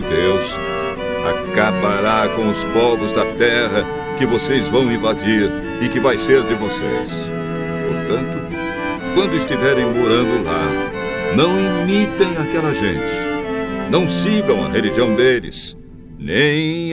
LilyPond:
<<
  \new Staff \with { instrumentName = "violin" } { \time 4/4 \tempo 4 = 125 d''4 e''4 d''4 cis''4 | d''4 e''4 cis''4 fis''4~ | fis''2.~ fis''8. a''16~ | a''8. fis''2 e''4~ e''16~ |
e''4.~ e''16 g''4 fis''8 e''8 d''16~ | d''8. e''8 fis''8 g''4 fis''4 g''16~ | g''4.~ g''16 a''4~ a''16 f''4 | e''4 d''2 c''4 | }
  \new Staff \with { instrumentName = "violin" } { \time 4/4 b'4 cis''4 b'4 ais'4 | b'2 a'2~ | a'1~ | a'8. cis''4 b'8 a'8 gis'4~ gis'16~ |
gis'4.~ gis'16 b'4 c''4 b'16~ | b'16 a'8 g'8 a'8 g'4 c''4 d''16~ | d''8. c''8 ais'8 a'2~ a'16~ | a'2 g'2 | }
  \new Staff \with { instrumentName = "viola" } { \time 4/4 fis'4 g'4 fis'2~ | fis'4 e'2 d'4~ | d'2.~ d'8. e'16~ | e'4.~ e'16 dis'4 b4~ b16~ |
b4.~ b16 e'8 d'8 c'4 g'16~ | g'16 fis'8 e'4 d'4 a'4 d'16~ | d'8. e'2~ e'8. d'8 | c'2 b4 e'4 | }
  \new Staff \with { instrumentName = "cello" } { \time 4/4 b4 ais4 b4 fis4 | b8 a8 gis4 a4 d4~ | d2~ d8. d'4 cis'16~ | cis'8. a4 b4 e4~ e16~ |
e4.~ e16 e'4 a4 b16~ | b8. c'4 b4 a4 b16~ | b8. c'4 cis'4~ cis'16 d'4 | a8 g8 f4 g4 c4 | }
>>